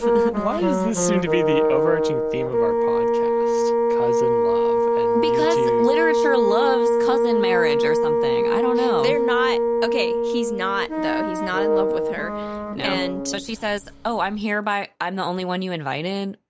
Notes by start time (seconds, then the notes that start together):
0.00 A#3
0.32 G#3
0.60 F#3
0.94 F3
1.24 D#3
2.51 A#3
10.88 D#4
11.51 D#3
12.16 G#3
12.76 C#3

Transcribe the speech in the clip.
Why does this seem to be the overarching theme of our podcast? Cousin love and because you two- literature loves cousin marriage or something. I don't know. They're not okay, he's not though. He's not in love with her. No. And But she says, "Oh, I'm here by I'm the only one you invited.